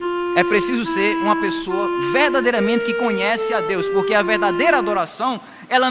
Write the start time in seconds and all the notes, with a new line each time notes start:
0.00 F4
0.82 E4
1.66 F4
2.51 A#4
3.34 A4
3.74 G4
4.18 F4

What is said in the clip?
É preciso ser uma pessoa verdadeiramente que conhece a Deus, porque a verdadeira adoração, ela